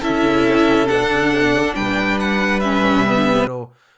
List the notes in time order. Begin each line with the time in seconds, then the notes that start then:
0.00 C#4 E4 A4 E5
0.87 D4 F#5
1.75 G3 B4 G5
2.20 F#5
2.59 C#4 E5
3.05 B3